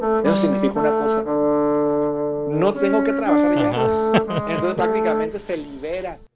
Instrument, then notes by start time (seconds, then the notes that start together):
bassoon
0.00 A3
0.22 G3
0.74 A3
1.24 D3
2.73 C#4
3.25 D4
3.74 A3
4.26 G#3
4.77 A3